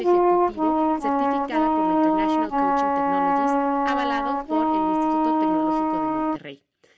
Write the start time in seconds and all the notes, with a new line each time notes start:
0.00 F4
0.54 D#4
0.98 C#4
1.49 D#4
2.46 C#4
4.45 D#4